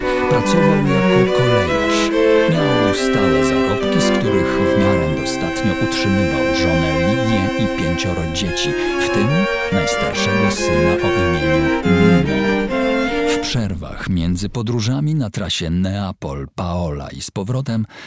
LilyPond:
<<
  \new Staff \with { instrumentName = "violin" } { \time 4/4 \tempo 4 = 142 b'2 cis''4 d''4 | e''4 c''4 d''4 e''4~ | e''4 d''4 c''2~ | c''16 g''2.~ g''8.~ |
g''1 | gis''2 g''4 f''4 | g''4 gis''4 g''2 | f''4 g''4 f''2 | }
  \new Staff \with { instrumentName = "violin" } { \time 4/4 fis'4 b'4 ais'4 b'4~ | b'4 a'4 g'2~ | g'4. f'8 e'2 | c''1~ |
c''1~ | c''4 cis''2 d''4 | cis''4 c''4 cis''4 c''8 ais'8 | gis'4 ais'4 c''4 ais'4 | }
  \new Staff \with { instrumentName = "viola" } { \time 4/4 d'2 fis'2 | e'2 d'4 c'4~ | c'4 b4 g2 | e'1~ |
e'1 | f'2 ais'2 | ais4 f'2 e'4 | c'4 dis'8 d'8 c'4 d'4 | }
  \new Staff \with { instrumentName = "cello" } { \time 4/4 b4 g4 fis4 b4 | gis4 a4 b4 c'4~ | c'4 g4 c2~ | c4 c'2.~ |
c'1 | f'8 dis'8 cis'8 c'8 ais4. gis8 | g4 gis4 ais4 c'4 | f4 g4 a4 ais4 | }
>>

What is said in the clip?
Pracował jako kolejarz. Miał stałe zarobki, z których w miarę dostatnio utrzymywał żonę Lidię i pięcioro dzieci, w tym najstarszego syna o imieniu Nino. W przerwach między podróżami na trasie Neapol-Paola i z powrotem